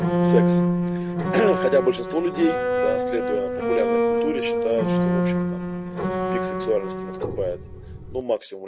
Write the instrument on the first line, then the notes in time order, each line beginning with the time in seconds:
double bass
0.00 F3
1.23 F#3
2.41 B3
3.60 A#3
4.78 F3
6.01 F#3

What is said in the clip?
секс. Хотя большинство людей, да, следуя популярной культуре, считают, что, в общем, там, пик сексуальности наступает, ну, максимум